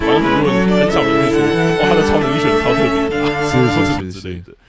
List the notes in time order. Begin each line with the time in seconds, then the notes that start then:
0.00 A3 C#4 E4 A4
0.21 G#3 B4
0.45 F#3 A4 C#5
0.67 D4 D5
0.89 C#3 E4 E5
1.32 D3 F#5
1.53 E3
1.79 F#3 D4
1.98 G3
2.20 A3 E5
2.64 C#4
3.09 D3 D4 F5